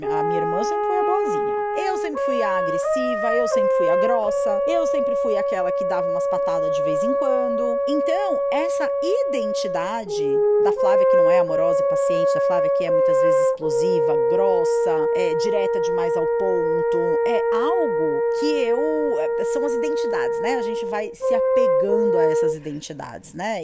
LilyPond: \new Staff \with { instrumentName = "horn" } { \time 4/4 \tempo 4 = 85 gis'2. cis''4 | dis''4 c''4 cis''2~ | cis''1~ | cis''2~ cis''16 gis'4 c''8.~ |
c''16 cis''2 c''4 ais'8.~ | ais'1~ | ais'1~ | ais'2 c''4 ais'4 | }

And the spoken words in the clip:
A minha irmã sempre foi a boazinha. Eu sempre fui a agressiva, eu sempre fui a grossa, eu sempre fui aquela que dava umas patadas de vez em quando. Então, essa identidade da Flávia que não é amorosa e paciente, da Flávia que é muitas vezes explosiva, grossa, é direta demais ao ponto, é algo que eu é, são as identidades, né? A gente vai se apegando a essas identidades, né?